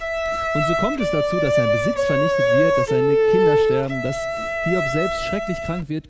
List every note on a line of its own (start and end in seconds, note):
0.00 0.97 E5
0.99 1.95 D5
1.96 2.87 C#5
2.87 3.84 A4
3.89 5.82 E5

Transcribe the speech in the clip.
Und so kommt es dazu, dass sein Besitz vernichtet wird, dass seine Kinder sterben, dass Hiob selbst schrecklich krank wird.